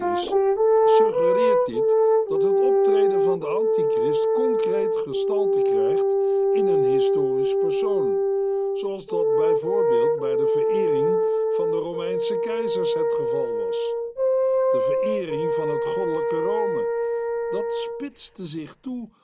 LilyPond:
\new Staff \with { instrumentName = "horn" } { \time 4/4 \tempo 4 = 106 f'8 g'8 a'4 b'4 a'4 | g'2 a'2~ | a'4 g'2.~ | g'1 |
a'4 ais'4 a'2~ | a'4 ais'2.~ | ais'4 c''2 ais'4~ | ais'1 | }